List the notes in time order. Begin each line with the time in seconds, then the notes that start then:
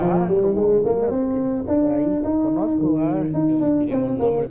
0.00 F3
0.28 G3
0.55 G#3
0.85 A#3
1.10 C4
1.67 D4
2.23 D#4
2.78 D#3
3.33 D#4
3.60 D4
3.90 C4
4.19 A#3